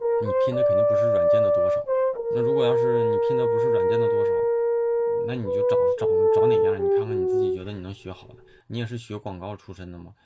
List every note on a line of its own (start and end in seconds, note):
0.00 0.24 A#4
0.24 0.52 C5
0.52 1.86 D5
1.86 2.14 C5
2.15 5.42 A#4
5.43 5.97 B4
5.97 6.77 A4
6.77 7.05 G4
7.06 7.61 F#4